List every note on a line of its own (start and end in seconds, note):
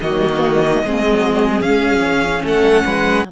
0.00 0.83 D#3
0.00 0.84 A#3
0.00 0.84 F#4
0.00 1.61 D#5
0.84 1.60 G#3
0.84 1.63 C4
0.84 2.43 G#4
1.60 2.42 C#4
1.60 3.24 C#4
1.60 2.42 F5
2.43 2.84 A3
2.43 2.84 A4
2.43 3.24 F#5
2.84 3.24 G#3
2.84 3.24 B4